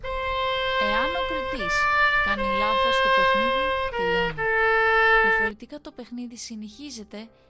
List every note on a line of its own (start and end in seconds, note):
0.03 1.58 C5
1.58 2.37 D5
2.37 3.92 C5
3.92 4.31 A#4
4.37 5.51 A4